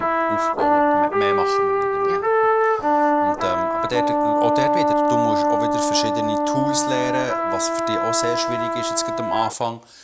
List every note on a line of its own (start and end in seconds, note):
0.00 0.56 E4
0.60 1.11 D4
1.11 2.22 G4
2.22 2.78 A4
2.81 3.37 D4
3.39 3.92 E4
3.92 7.28 D4
7.28 9.53 E4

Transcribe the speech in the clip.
aufbauen. Mehr, machen wir nicht im Moment. Und, ähm, aber dort, auch dort wieder, du musst auch wieder verschiedene Tools lernen, was für dich auch sehr schwierig ist, jetzt gerade am Anfang.